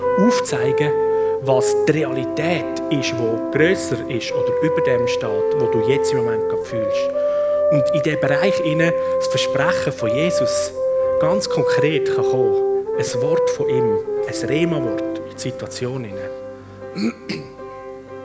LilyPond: \new Staff \with { instrumentName = "horn" } { \time 4/4 \tempo 4 = 126 b'4 a'2 gis'4 | e'1~ | e'4 b'2 a'4~ | a'2 cis''4 d''4~ |
d''4 c''2.~ | c''4 d''4. c''4. | b'4 g'2 a'8 b'8~ | b'8 a'4 gis'8 e'2 | }